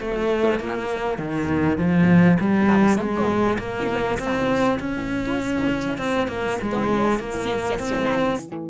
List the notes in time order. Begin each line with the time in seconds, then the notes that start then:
0.00 A3
0.59 A#3
1.18 D#3
1.78 F3
2.39 G3
2.97 G#3
3.58 A#3
4.19 C4
4.79 C#4
5.97 C4
6.28 A#3
6.61 G#3
7.19 A#3
7.79 C4